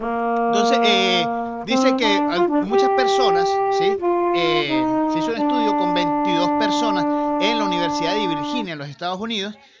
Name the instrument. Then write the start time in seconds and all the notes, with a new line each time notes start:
saxophone
0.00 A#3
1.68 C4
2.00 D4
2.33 F4
2.48 D4
2.68 G4
3.97 F4
4.65 D#4
5.32 D4